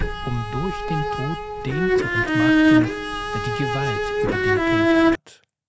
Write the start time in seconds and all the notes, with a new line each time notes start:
0.00 G#4
1.70 F#4
2.02 F4
2.25 D#4
2.84 G#4
4.32 F#4
4.57 E4